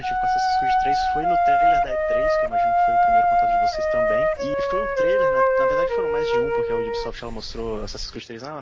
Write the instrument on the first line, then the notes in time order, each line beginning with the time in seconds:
flute
0.00 F#5
1.22 F5
1.85 D#5
2.49 F5
3.72 D#5
4.36 C#5
4.96 C5
5.88 A#4